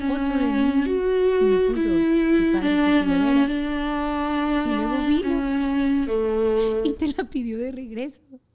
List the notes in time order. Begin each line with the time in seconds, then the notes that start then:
0.00 C#4
0.86 F#4
1.75 E4
2.61 D4
3.04 C#4
3.47 D4
5.23 C#4
6.07 A3